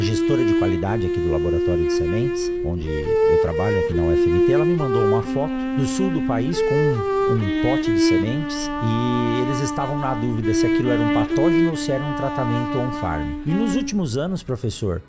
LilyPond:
\new Staff \with { instrumentName = "viola" } { \time 4/4 \tempo 4 = 138 e'2 f'2~ | f'2~ f'8 ais'8 a'4 | ais'4 f'2 g'4 | c'2. a'4 |
g'4 dis'4 e'4 d'4~ | d'1 | e'4 d'4 e'4 d'4~ | d'2. cis'4 | }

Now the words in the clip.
gestora de qualidade aqui do laboratório de sementes, onde eu trabalho aqui na UFMT, ela me mandou uma foto do sul do país com um pote de sementes e eles estavam na dúvida se aquilo era um patógeno ou se era um tratamento on-farm. E nos últimos anos, professor,